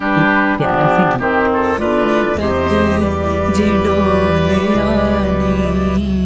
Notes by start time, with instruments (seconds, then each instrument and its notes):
0.00 bassoon G3, clarinet D4, oboe G4, flute B4
0.58 bassoon F3, clarinet B3, oboe D4, flute G4
1.19 bassoon D#3, clarinet C4, oboe G4, flute C5
1.53 oboe A4
1.77 bassoon D3, clarinet F4, oboe B4, flute D5
2.38 bassoon C3, clarinet G4, oboe C5, flute D#5
3.00 bassoon G3, oboe B4, flute D5